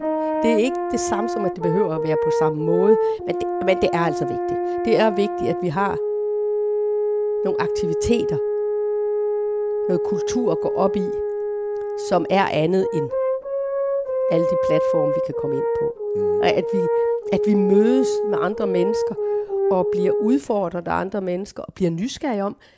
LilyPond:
\new Staff \with { instrumentName = "horn" } { \time 4/4 \tempo 4 = 94 dis'4 f'4. a'8 ais'4 | a'4 f'2.~ | f'4 gis'2.~ | gis'1~ |
gis'1 | ais'8 c''8 cis''4 c''2 | ais'4 gis'4 ais'4 gis'4~ | gis'4 ais'4 gis'8 g'8 gis'4 | }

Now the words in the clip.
Det er ikke det samme som, at det behøver at være på samme måde, men det, men det er altså vigtigt. Det er vigtigt, at vi har nogle aktiviteter, noget kultur at gå op i, som er andet end alle de platforme, vi kan komme ind på. Mm. Og at vi, at vi mødes med andre mennesker, og bliver udfordret af andre mennesker, og bliver nysgerrige om,